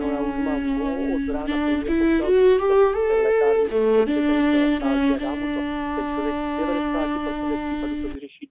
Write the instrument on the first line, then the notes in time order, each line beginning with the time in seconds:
viola
0.00 C#4
1.45 D4
1.88 E4
2.23 F#4
2.59 G4
2.93 A4
3.70 A3
4.06 D4
4.80 C#4
5.19 D4